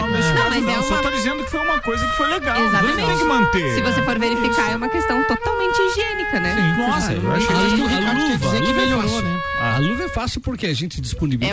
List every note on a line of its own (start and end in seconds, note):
0.01 0.60 A#4
0.60 1.50 C5
1.51 1.81 D5
1.82 2.41 D#5
2.41 3.01 D5
3.01 3.60 A#4
3.60 4.18 C5
4.18 4.78 A#4
4.80 5.40 A4
5.40 5.97 A#4
5.97 7.17 G#4
7.23 7.78 A#4
7.78 8.38 G#4
8.41 8.98 C5
8.98 10.18 C#5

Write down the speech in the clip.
Não, nesse caso mas não. é Só uma. tô dizendo que foi uma coisa que foi legal. Exatamente. Que manter. Se você for É verificar, é, uma questão totalmente higiênica, né? Sim. Nossa, eu achei A, que lu- a Ricardo quer luva, dizer a que luva é melhorou, fácil. né? A luva é fácil porque a gente disponibiliza.